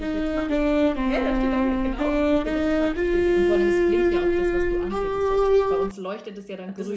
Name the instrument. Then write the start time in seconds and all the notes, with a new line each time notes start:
viola
0.00 D#4
0.49 D4
0.95 C4
1.99 D4
2.45 D#4
2.96 F4
4.90 G4